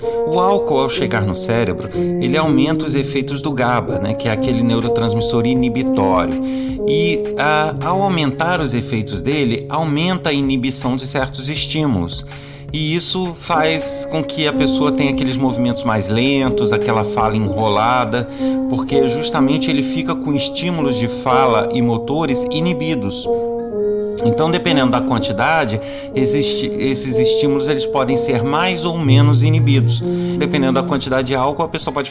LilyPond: \new Staff \with { instrumentName = "tuba" } { \time 4/4 \tempo 4 = 62 ais4 fis4 f8 dis8 cis4 | cis'8 c'8 ais4 c'4 gis4 | cis1~ | cis2 cis'4 c'4 |
cis'4 gis4 cis'4 c'8 ais8 | c'4 cis'8 b8 ais4 b4 | ais8 gis8 ais8 c'8 cis'4 gis4 | a4 ais4 ais,4 f4 | }